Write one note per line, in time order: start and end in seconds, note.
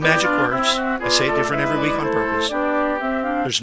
0.00 0.48 B3
0.00 0.24 E4
0.00 0.22 G4
0.00 0.49 D5
0.22 0.49 D4
0.22 0.47 F4
0.49 1.00 C4
0.49 0.99 C4
0.49 0.75 E4
0.49 0.99 E5
0.76 0.99 F#4
0.99 1.25 B3
0.99 1.49 F4
0.99 1.24 G#4
0.99 1.51 D5
1.26 1.51 A3
1.26 1.51 A4
1.51 2.00 G#3
1.51 2.48 E4
1.51 2.01 B4
1.51 1.76 E5
1.76 2.01 D5
2.00 2.50 A3
2.00 2.50 A4
2.00 2.48 C5
2.48 3.00 B3
2.48 2.98 D4
2.48 3.47 G4
2.48 2.98 D5
2.99 3.23 C4
2.99 3.47 C4
2.99 3.23 E5
3.23 3.47 D4
3.23 3.47 F5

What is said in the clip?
magic words. I say it different every week on purpose. There's